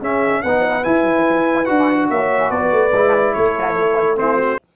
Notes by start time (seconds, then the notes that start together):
0.00 C#4 G#4 E5
0.42 B3 D#4 B4 F#5
0.83 E4 G#5
1.65 D4 F#4 F#5
2.09 A#3 C#5 E5
2.50 B3 B4 D5
2.71 A3
2.92 G#3 E4
3.33 A3 A4 C#5
4.15 C4 E4 C5
4.37 F#4